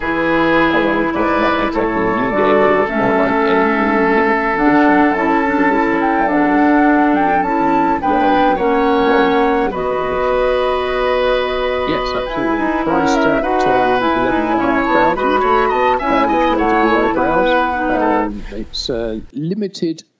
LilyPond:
<<
  \new Staff \with { instrumentName = "flute" } { \time 4/4 \tempo 4 = 105 b'2 d''4 cis''4 | d''4 e''2. | fis''4 a''4. g''8 fis''4~ | fis''8 g''8 a''4 g''4 fis''4~ |
fis''4 dis''2.~ | dis''4. gis''4 fis''8 e''8 fis''8~ | fis''8 gis''4. a''8 b''4 a''8 | gis''4 fis''8 gis''16 a''16 fis''2 | }
  \new Staff \with { instrumentName = "oboe" } { \time 4/4 gis'2 b'4 a'4~ | a'1~ | a'1~ | a'2 b'4 cis''4~ |
cis''4 b'2.~ | b'2~ b'8 ais'4 b'8~ | b'4. cis''4 b'8 cis''8 dis''8 | e''8 dis''8 cis''4 b'4. a'8 | }
  \new Staff \with { instrumentName = "clarinet" } { \time 4/4 e'1 | fis'4 cis'2. | d'4 e'8 d'8 e'4 d'4~ | d'4 e'4 d'4 cis'4~ |
cis'4 fis'2.~ | fis'4. e'2 fis'8~ | fis'8 e'2 fis'4. | e'2. dis'4 | }
  \new Staff \with { instrumentName = "bassoon" } { \time 4/4 e2 gis,4 a,4 | d4 a2. | d'4 cis'2 d'4~ | d'4 cis'4 b4 ais4~ |
ais4 b2.~ | b4. e'8 dis'8 cis'4 dis'8~ | dis'8 e'8 dis'8 cis'8 b8 gis8 a8 b8 | cis'8 b8 a4 b2 | }
>>